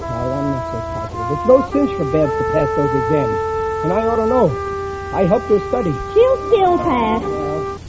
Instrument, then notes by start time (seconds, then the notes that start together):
trombone
0.00 E4
1.12 F4
1.70 G4
2.23 A4
4.46 G4
6.65 F4
7.22 G4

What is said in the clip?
Well, I'm not so positive. It's no cinch for Babs to pass those exams. And I ought to know. I helped her study. She'll still pass. Well,